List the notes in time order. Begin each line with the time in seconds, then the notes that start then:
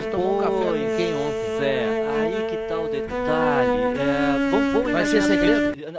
0.00 A3
3.09 B3
3.95 C#4
4.85 D4